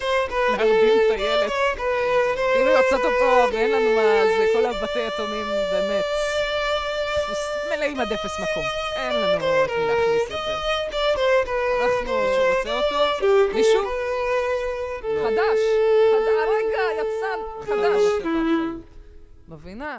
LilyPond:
\new Staff \with { instrumentName = "violin" } { \time 4/4 \tempo 4 = 102 c''8 b'8 a'4 d''8 cis''8 b'4 | c''4 b'4 a'2 | d''1~ | d''4. dis''2 d''8 |
c''8 ais'4 dis''4 d''8 c''8 b'8~ | b'8 c''4 d''4 g'8 a'8 b'8~ | b'4. a'2~ a'8~ | a'2 gis'4 e'4 | }